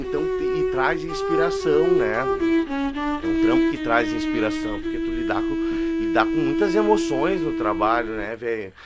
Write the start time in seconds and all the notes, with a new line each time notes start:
0.03 F#4
1.08 G4
1.59 F#4
2.14 G4
2.39 E4
2.66 C#4
2.94 D4
3.22 E4
3.75 D#4
4.83 E4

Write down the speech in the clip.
Então, e traz inspiração, né? É um trampo que traz inspiração, porque tu lidar com, lidar com muitas emoções no trabalho, né, velho?